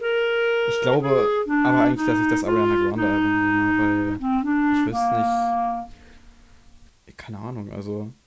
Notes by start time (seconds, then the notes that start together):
0.00 A#4
1.00 G#4
1.45 D4
1.94 D#4
2.44 F4
2.94 D#4
4.19 C4
4.43 D4
4.90 A#3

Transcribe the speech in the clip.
Ich glaube aber eigentlich, dass ich das Ariana Grande Album nehme, weil ich wüsste nicht. Keine Ahnung, also